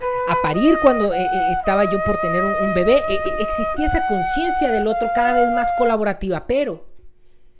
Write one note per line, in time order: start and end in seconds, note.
0.00 0.53 B4
0.53 1.07 D#5
1.09 1.63 F#5
1.63 3.76 D#5
3.76 4.84 F#5
4.88 5.96 F5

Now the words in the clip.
a, parir cuando eh, estaba yo por tener un bebé. existía esa conciencia del otro cada vez más colaborativa, pero